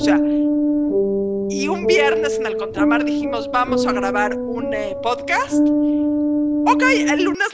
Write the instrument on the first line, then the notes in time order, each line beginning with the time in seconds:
tuba
0.00 D4
0.89 G3
1.82 A3
2.77 D4
3.20 C#4
3.68 B3
4.58 C#4
5.49 D4